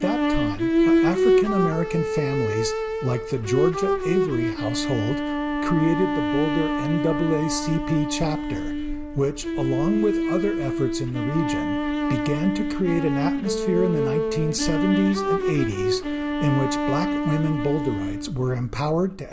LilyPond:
\new Staff \with { instrumentName = "viola" } { \time 4/4 \tempo 4 = 105 d'4 e'4 fis'8 g'8 a'4~ | a'2 fis'8 g'8 fis'8 e'8 | d'1~ | d'1~ |
d'8 e'2. d'8~ | d'2~ d'8 cis'4 a8~ | a4. d'4 g'8 fis'16 e'16 fis'8 | d'1 | }